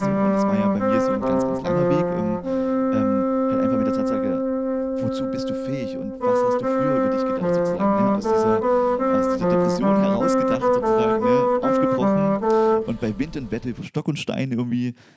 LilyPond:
\new Staff \with { instrumentName = "bassoon" } { \time 4/4 \tempo 4 = 150 g2 c'4 c4 | f2 c'2~ | c'1~ | c'2.~ c'8 b8~ |
b8 c'2 f4 g8~ | g8 a4 b4 c'4 f8~ | f8 g4 c'4 b8 a4 | b4 c'4 g4 a4 | }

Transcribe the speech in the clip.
So. Mhm. Und es war ja bei mir so ein ganz, ganz langer Weg. Ähm, ähm, halt einfach mit der Tatsache, wozu bist du fähig und was hast du früher über dich gedacht sozusagen, ne? aus, dieser, aus dieser Depression herausgedacht sozusagen, ne? aufgebrochen und bei Wind und Wetter über Stock und Stein irgendwie